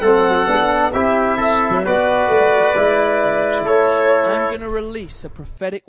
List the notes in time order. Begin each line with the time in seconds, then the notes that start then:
0.00 A3 C4 A4 F#5
0.46 B3 D4
0.93 C4 E4 G4 E5
1.36 A4
1.84 B3 F#4 B4 D5
2.27 A3
2.75 G#3 E4
3.64 A3 A4 C#5